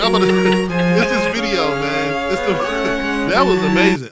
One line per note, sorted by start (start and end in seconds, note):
0.00 0.68 F#3
0.00 0.67 F#4
0.00 0.66 A#4
0.00 0.68 A#5
0.67 1.01 F3
0.67 2.65 G#4
0.67 1.35 C5
0.67 1.35 G#5
1.03 1.35 G#3
1.35 2.34 C#4
1.35 3.96 C#5
1.35 2.63 F5
2.34 2.66 B3
2.63 2.99 A3
2.63 3.33 C#4
2.63 3.29 F#5
3.01 3.31 G#3
3.31 3.96 F#3
3.31 3.67 F#4
3.31 3.96 A5
3.67 3.96 E4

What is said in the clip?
I'm about to. It's this video, man. It's the that was amazing.